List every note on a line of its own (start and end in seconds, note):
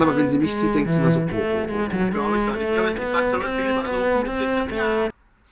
0.00 0.39 B3
0.43 0.85 G#3
0.85 1.28 E3
1.31 1.68 A3
1.68 1.90 G#3
1.91 2.12 F#3
2.12 2.54 G#3
2.54 2.96 A3
2.97 3.40 B3
3.42 3.85 C4
3.85 4.26 B3
4.26 4.68 C4
4.70 5.10 A3